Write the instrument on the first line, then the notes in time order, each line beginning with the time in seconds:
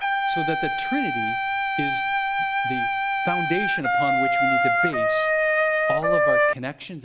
trumpet
0.00 G5
3.83 F5
4.92 D#5
6.02 D5